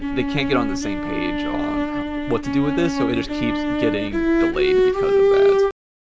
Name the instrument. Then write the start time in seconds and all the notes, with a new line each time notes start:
viola
0.00 C#4
0.81 D4
2.43 C#4
3.28 D4
4.12 E4
4.54 F#4
4.93 G4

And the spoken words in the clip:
they- can't get on the same page on what to do with this, so it just keeps getting delayed because of that.